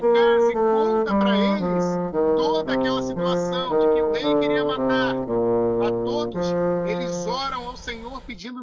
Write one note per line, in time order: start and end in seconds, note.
0.00 0.53 A#3
0.53 1.05 A3
1.08 1.58 G3
1.58 2.11 F3
2.11 2.64 D#3
2.64 3.14 C3
3.14 3.67 F3
3.68 4.20 D#3
4.20 4.73 D3
4.74 5.26 C3
5.26 6.31 A#2
6.33 7.38 F3